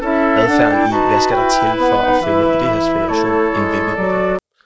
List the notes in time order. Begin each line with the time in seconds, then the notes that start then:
0.00 C#4 E4 A4 E5
0.45 D4 F#5
0.70 E4 G5
0.89 D#4 F#4 B4 A5
1.31 E4 G5
1.55 E4
1.77 B3 F#5
2.00 D#4
2.19 E3 E4 E5
3.08 A3 A4 C#5
3.53 G#3
3.95 F#3 F#4 D5